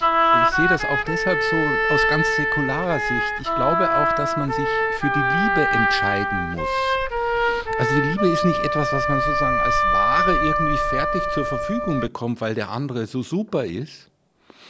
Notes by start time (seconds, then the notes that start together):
0.00 E4
0.51 F#4
0.79 G#4
1.05 A4
2.88 G#4
3.44 E4
4.48 A4
5.00 G4
6.56 C5
7.10 A#4
7.65 A4
8.16 D5